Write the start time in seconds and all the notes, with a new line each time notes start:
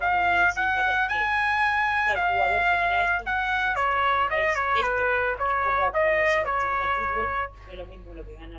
0.00 F5
0.56 F#5
1.08 G#5
2.15 F5
3.25 F#5
3.75 C#5
4.30 D#5
4.55 C#5
4.82 B4
5.38 C#5
5.93 D#5
6.45 C#5